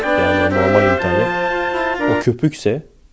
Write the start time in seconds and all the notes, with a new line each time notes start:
0.00 B3 D4 D5 G5
0.48 C4 G4 C5 E5
0.97 F3 F4 A5
1.49 F4
1.72 E4
1.98 D4 A#4 A#5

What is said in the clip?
yani o normal internet. O köpükse